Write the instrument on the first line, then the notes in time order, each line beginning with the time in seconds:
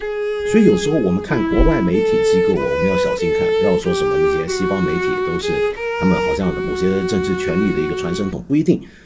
violin
0.00 G#4
1.28 E4
1.92 A4
2.56 B4
3.18 A4
3.84 G4
4.47 F#4
5.41 G#4
5.76 A#4
6.40 F#4